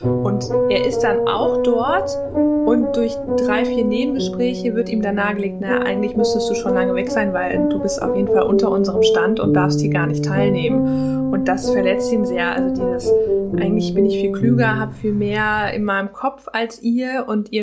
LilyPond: \new Staff \with { instrumentName = "tuba" } { \time 4/4 \tempo 4 = 129 b,4 b4 ais4 b4 | cis'4 d'4 cis'4 b4~ | b4 fis2.~ | fis16 b4 ais4 b4 cis'8.~ |
cis'16 d'8 cis'8 b8 a8 g4 a8.~ | a16 d2 b8. c'4~ | c'4 b2 c'8 b8 | a8 g8 f4 g4 c4 | }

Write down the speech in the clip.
Und er ist dann auch dort und durch drei, vier Nebengespräche wird ihm dann nahegelegt, naja, eigentlich müsstest du schon lange weg sein, weil du bist auf jeden Fall unter unserem Stand und darfst hier gar nicht teilnehmen. Und das verletzt ihn sehr. Also dieses, eigentlich bin ich viel klüger, habe viel mehr in meinem Kopf als ihr und ihr